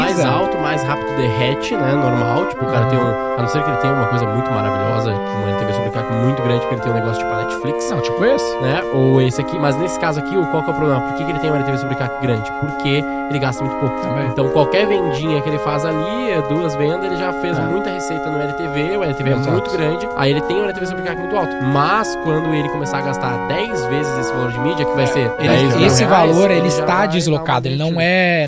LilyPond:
<<
  \new Staff \with { instrumentName = "clarinet" } { \time 4/4 \tempo 4 = 71 c''2 f''4 e''4 | f''4 e''4 d''4 dis''4 | f''4 d''2 dis''4 | f''1 |
dis''4 cis''4 dis''2 | f''1 | fis''4 gis''2 fis''4~ | fis''2~ fis''8. e''16 d''4 | }
  \new Staff \with { instrumentName = "flute" } { \time 4/4 g'4 a'4. b'8 c''4 | d''4 c''4 b'4 c''4~ | c''4 ais'2 gis'4~ | gis'1~ |
gis'4 g'4 c''2 | cis''1~ | cis''2~ cis''8 b'8 ais'4 | cis''4 b'4 cis''4 b'4 | }
  \new Staff \with { instrumentName = "saxophone" } { \time 4/4 e'2 f'4 g'4~ | g'1 | f'2. dis'4 | cis'1 |
dis'4. cis'8 gis'2~ | gis'1 | cis'8 fis'4. f'4 cis'4 | fis'8 e'8 d'4 cis'8 fis'4. | }
  \new Staff \with { instrumentName = "bassoon" } { \time 4/4 c'4 a4 d'4 c'4 | b4 c'4 g4 c'8 ais8 | a4 ais2 c'4 | cis'2 cis4 cis'4 |
c'4 ais4 gis2 | cis'2 cis4 b4 | ais8 fis8 cis'4 cis4 fis4 | ais4 b4 ais4 b4 | }
>>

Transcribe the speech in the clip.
mais alto, mais rápido derrete, né? Normal. Tipo, o cara tem um. A não ser que ele tenha uma coisa muito maravilhosa, um LTV sobre CAC muito grande, porque ele tem um negócio tipo a Netflix. Não, tipo esse. Né? Ou esse aqui. Mas nesse caso aqui, o- qual que é o problema? Por que, que ele tem um LTV sobre CAC grande? Porque ele gasta muito pouco. Também. Então, qualquer vendinha que ele faz ali, é duas vendas, ele já fez É. muita receita no LTV, o LTV Exato. é muito grande, aí ele tem um LTV sobre CAC muito alto. Mas, quando ele começar a gastar 10 vezes esse valor de mídia, que vai É, ser ele- 10 mil esse reais, valor ele, já está deslocado, uma ele não é,